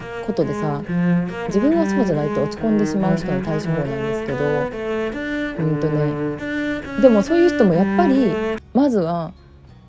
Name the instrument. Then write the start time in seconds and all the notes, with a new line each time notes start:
cello
0.00 A#3
0.41 G#3
0.88 F3
1.29 A#3
1.50 G#3
1.74 G3
2.13 G#3
2.59 D#3
3.00 E3
3.22 F#3
3.44 G#3
3.64 E3
3.85 A3
4.30 B3
4.71 A3
5.12 D4
5.60 D3
6.39 D4
6.85 C#4
7.26 D4
7.74 G3
8.15 A3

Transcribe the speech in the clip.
ことでさ自分はそうじゃないって落ち込んでしまう人の対処法なんですけどうんとねでもそういう人もやっぱりまずは